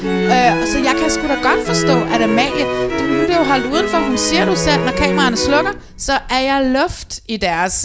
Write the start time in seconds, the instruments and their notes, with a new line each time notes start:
0.00 cello F#3, viola C#4, violin A4 F#5
0.22 viola D#4
0.40 cello E3, viola E4, violin B4 G#5
0.61 cello G#3
0.73 violin D#5
0.82 cello A3, violin C#5 F#5
1.23 cello B3, viola D#4, violin B4
1.46 violin A4
1.64 cello E3, viola E4, violin G#4 E5
2.06 cello D#3, violin A#4 C#5
2.26 cello C#3
2.46 cello B2, viola F#4, violin B4 D#5
2.87 cello C#3, viola E4, violin A#4 E5
3.09 violin G#4
3.28 cello D#3, viola D#4, violin F#4 F#5
3.71 cello G#3, viola B3, violin G#4 E5
3.90 viola C#4, violin A#4
4.10 viola D#4, violin B4 D#5
4.32 cello F#3
4.51 cello E3, viola G#4, violin C#5
4.73 violin A#4
4.82 violin B4
4.91 cello F#3, viola F#4, violin A#4
5.16 viola E4
5.33 cello B2, viola D#4, violin F#4 B4